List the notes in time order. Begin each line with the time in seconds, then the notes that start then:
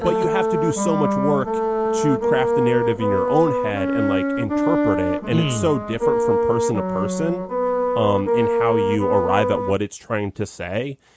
0.00 A3
0.75 G3
1.44 A3
2.20 A#3
2.98 B3
3.72 C#4
4.48 D4
5.21 G#3
5.99 A#3
6.73 F#3
7.48 B3
8.25 A#3
8.98 B3